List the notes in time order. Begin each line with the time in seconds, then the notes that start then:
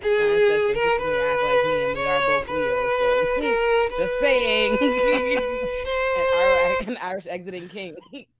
0.02 G#4
0.74 A#4
0.98 B4
1.94 C#5
2.47 B4
3.41 A#4
3.90 B4
5.84 C5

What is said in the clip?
Lance does consistently act like me, and we are both Leos. So, just saying. and Irish, an Irish exiting king.